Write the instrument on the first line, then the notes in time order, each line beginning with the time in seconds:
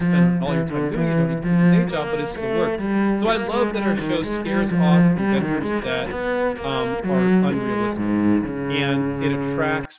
cello
0.00 F3
0.47 E3
0.70 D3
0.95 E3
1.43 F3
1.88 A#3
2.35 A3
2.78 G3
3.30 A#3
3.51 G#3
3.74 G3
3.99 D#3
4.23 G#3
4.45 G3
4.70 F3
5.17 G3
5.40 D#3
5.61 G#3
5.82 A#3
6.11 B3
6.56 A#3
7.03 F#3
7.53 G#3
7.96 G#2
8.44 C#3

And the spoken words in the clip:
spend all your time doing it. You don't need to quit your day job, but it's still work. So I love that our show scares off inventors that um, are unrealistic and it attracts